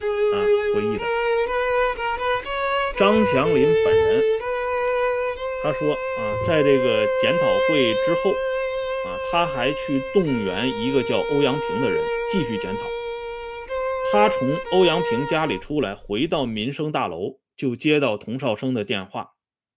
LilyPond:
\new Staff \with { instrumentName = "violin" } { \time 4/4 \tempo 4 = 123 gis'2 ais'4 b'4 | ais'8 b'8 cis''4 b'4 a'4~ | a'4 b'2 c''4~ | c''1~ |
c''1~ | c''4 ais'2.~ | ais'1 | c''2 ais'2 | }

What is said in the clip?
啊回忆的。张祥林本人他说啊，在这个检讨会之后。啊，他还去动员一个叫欧阳平的人继续检讨。他从欧阳平家里出来，回到民生大楼，就接到童绍生的电话，